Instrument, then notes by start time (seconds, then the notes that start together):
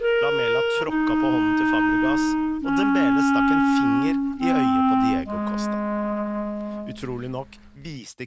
clarinet
0.00 A#4
0.87 D#4
2.61 C#4
4.36 C4
5.23 G#3